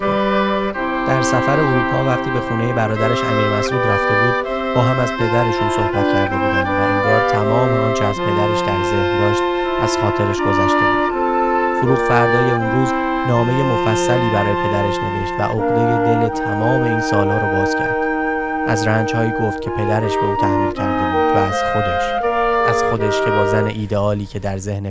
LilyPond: <<
  \new Staff \with { instrumentName = "flute" } { \time 4/4 \tempo 4 = 81 d''4 c''2. | e''4 g''4 e''4 a''4 | g''4. f''8 e''4 a''4~ | a''2 ais''4 a''4 |
g''2 a''2~ | a''4 f''4 g''2~ | g''2~ g''8 gis''8 ais''4 | gis''8 g''8 f''2 dis''4 | }
  \new Staff \with { instrumentName = "oboe" } { \time 4/4 b'4 g'2. | c''4 d''4 c''2 | b'8 c''8 d''4 c''2~ | c''2 d''4 a'4 |
d''4 c''2.~ | c''4 ais'2.~ | ais'1 | dis''2 d''4 ais'4 | }
  \new Staff \with { instrumentName = "clarinet" } { \time 4/4 g'4 e'2. | g'2. f'4~ | f'8 e'8 d'8 g'4. f'4~ | f'1~ |
f'4 e'4 f'2~ | f'4 d'4 dis'2~ | dis'2~ dis'8 f'8 g'8 f'8 | dis'4 c''4 ais'8 gis'8 g'4 | }
  \new Staff \with { instrumentName = "bassoon" } { \time 4/4 g4 c2. | c'4 b4 c'4 f'8 e'8 | d'8 c'8 b4 c'4 f4 | f'4 e'4 d'4 c'4 |
ais4 c'4 f2~ | f4 ais4 dis2~ | dis2. dis'8 d'8 | c'8 ais8 gis4 ais4 dis4 | }
>>